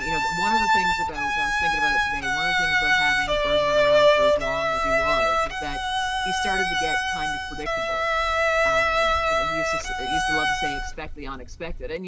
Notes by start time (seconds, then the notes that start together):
0.00 A5
1.15 G#5
2.21 F#5
3.27 D5
4.40 E5
5.49 F#5
7.65 E5
9.83 F#5